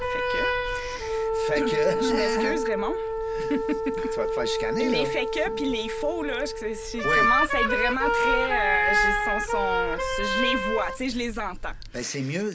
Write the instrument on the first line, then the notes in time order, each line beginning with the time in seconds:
oboe
0.00 B4
0.99 A4
6.98 D5
7.48 C#5
7.68 B4
8.00 A#4
8.49 G#4
9.47 A#4
9.97 C5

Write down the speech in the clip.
Fait que... Fait que. Je m'excuse, Raymond. Tu vas te faire chicaner, là. Les que puis les faux, là, je, je Oui. commence à être vraiment très... euh, j'ai son, son, je les vois, tu sais, je les entends. Ben, c'est mieux.